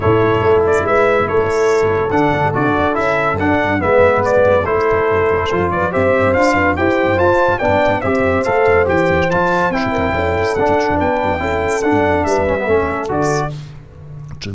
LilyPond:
<<
  \new Staff \with { instrumentName = "trumpet" } { \time 4/4 \tempo 4 = 142 cis''4. d''8 e''4 cis''4~ | cis''4 fis''4 d''4 e''4 | fis''4 e''4 d''4 c''4~ | c''4. d''8 e''4 f''4 |
g''4 a''4 g''4 e''4 | f''4 g''4 a''4 g''4~ | g''4 fis''4 g''2 | fis''4 e''2 d''4 | }
  \new Staff \with { instrumentName = "horn" } { \time 4/4 a'2 b'4 a'4~ | a'1~ | a'4 b'2 a'4~ | a'4. b'8 c''4. b'8 |
c''2 d''4 c''4~ | c''2.~ c''8 ais'8 | a'2 b'4 a'4~ | a'4 b'4 a'2 | }
  \new Staff \with { instrumentName = "trombone" } { \time 4/4 e'1~ | e'4 d'4 fis'4 e'4 | d'4 b2 e'4~ | e'4 f'4 g'4 f'4 |
g'4 f'4 d'4 g'4 | a'4 g'4 f'4 e'4~ | e'4 d'2 e'4 | d'4. cis'16 b16 cis'4 fis'4 | }
  \new Staff \with { instrumentName = "tuba" } { \time 4/4 a,4 a4 gis4 a4~ | a4 d4 d'4 cis'4 | d'4 gis2 a4~ | a4 f4 c'4 d'4 |
e'4 f'4 b4 c'4 | a4 e4 f4 c'4 | cis'4 d'4 b4 cis'4 | d'4 g4 a4 d4 | }
>>